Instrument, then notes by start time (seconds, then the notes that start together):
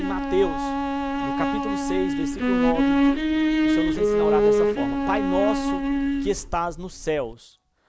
viola
0.00 C#4
2.40 B3
2.75 C#4
3.16 D#4
3.96 G#3
4.75 C#4